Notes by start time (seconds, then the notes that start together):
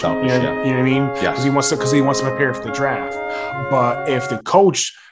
0.00 C4 D#4 G#4 D#5
0.87 C#4 F5
1.75 G#3 C4 D#5
2.65 C#4 F5
3.10 D#4
3.52 C#3 F4 C#5
3.96 F#4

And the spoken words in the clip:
selfish you know, yeah. you know what I mean? Yeah. Because he wants to because he wants to prepare for the draft. But if the coach